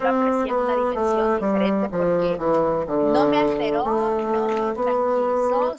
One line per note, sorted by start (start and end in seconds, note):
0.00 0.48 C4
0.48 0.94 B3
0.94 1.39 A3
1.39 1.87 G3
1.91 2.38 F3
2.38 2.85 E3
2.87 3.82 D3
3.84 4.74 A3
4.74 5.70 B3